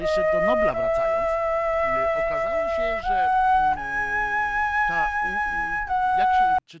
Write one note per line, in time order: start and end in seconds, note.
0.00 0.71 D#5
0.72 3.02 E5
3.02 3.74 F#5
3.75 5.87 G#5
5.87 6.58 F#5